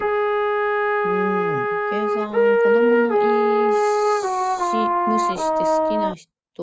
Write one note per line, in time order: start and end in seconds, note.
0.00 2.29 G#4
2.33 3.09 A#4
3.09 4.23 G#4
4.23 4.58 F#4
4.58 5.35 F4
5.37 6.14 D#4